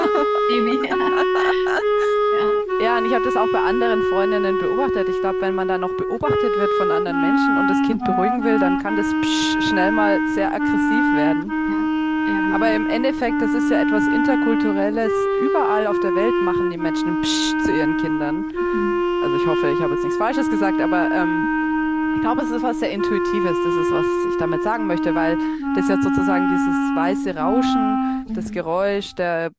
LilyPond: \new Staff \with { instrumentName = "clarinet" } { \time 4/4 \tempo 4 = 68 gis'4 fis'4 gis'4 fis'4~ | fis'2. gis'4 | cis'4 b8 cis'8 dis'2 | d'4 dis'2 d'4~ |
d'4 g'4 f'4 dis'4~ | dis'4 f'2 dis'4~ | dis'2 f'2 | dis'4 cis'2 c'4 | }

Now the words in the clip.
Baby. ja. ja, und ich habe das auch bei anderen Freundinnen beobachtet. Ich glaube, wenn man da noch beobachtet wird von anderen Menschen und das Kind mhm. beruhigen will, dann kann das psch, schnell mal sehr aggressiv werden. Ja. Ja, Aber im Endeffekt, das ist ja etwas Interkulturelles. Überall auf der Welt machen die Menschen Psch zu ihren Kindern. Mhm. Also ich hoffe, ich habe jetzt nichts Falsches gesagt, aber ähm, ich glaube, es ist was sehr Intuitives, das ist, was ich damit sagen möchte, weil das jetzt sozusagen dieses weiße Rauschen, mhm. das Geräusch der,